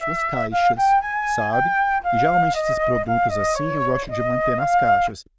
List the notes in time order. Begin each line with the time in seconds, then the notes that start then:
0.00 E5
0.51 F5
0.77 G5
1.01 G#5
1.51 G5
2.03 F5
2.54 D#5
3.07 F5
3.29 D#5
3.55 C#5
4.08 D#5
4.58 F5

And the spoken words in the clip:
suas caixas, sabe? E geralmente esses produtos assim eu gosto de manter nas caixas.